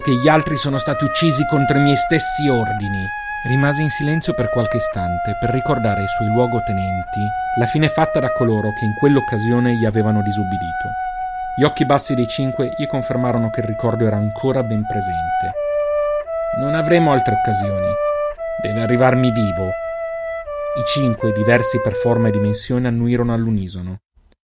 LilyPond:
\new Staff \with { instrumentName = "flute" } { \time 4/4 \tempo 4 = 85 cis''4 dis''4 f''4 fis''4 | gis''2 dis''4 f''4~ | f''2 fis''4 dis''4 | gis''2 fis''2~ |
fis''4 e''2.~ | e''4 fis''4 d''4 e''4 | fis''4 d''4 e''2~ | e''4 d''4 c''4 b'4 | }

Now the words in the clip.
che gli altri sono stati uccisi contro i miei stessi ordini. Rimase in silenzio per qualche istante per ricordare ai suoi luogotenenti la fine fatta da coloro che in quell'occasione gli avevano disubbidito. Gli occhi bassi dei cinque gli confermarono che il ricordo era ancora ben presente. Non avremo altre occasioni. Deve arrivarmi vivo, i cinque, diversi per forma e dimensione, annuirono all'unisono.